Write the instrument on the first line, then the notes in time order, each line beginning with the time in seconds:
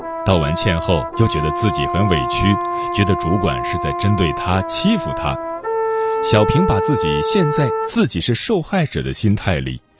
trombone
0.00 E4
1.12 F4
4.53 E4
5.63 A4